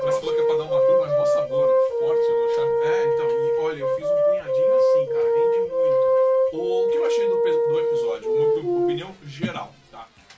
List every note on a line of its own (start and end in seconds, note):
0.00 0.21 C5
0.23 0.65 A#4
0.68 1.06 C5
1.06 1.48 D5
1.49 1.90 C5
1.90 3.79 A#4
3.79 4.00 C5
4.01 4.43 D5
4.45 5.07 C5
5.07 5.69 A#4
5.69 6.53 C5
6.53 8.21 A#4
8.22 8.62 A4
8.62 9.04 F4